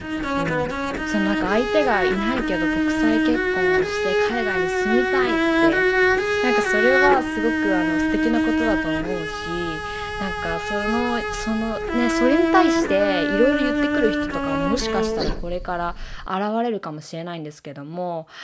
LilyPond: \new Staff \with { instrumentName = "cello" } { \time 4/4 \tempo 4 = 126 dis'8 cis'8 b8 cis'8 dis'4 gis'4 | fis'8 e'8 dis'2 fis'4 | gis'4 fis'2 e'4 | fis'4 gis'4 fis'4 dis'4~ |
dis'2. gis'4~ | gis'1~ | gis'4 e'2 d'4~ | d'2 cis'4 a4 | }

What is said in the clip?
うん、そのなんか相手がいないけど国際結婚をして海外に住みたいってなんかそれはすごくあの素敵なことだと思うしなんかそのそのねそれに対していろいろ言ってくる人とかももしかしたらこれから現れるかもしれないんですけども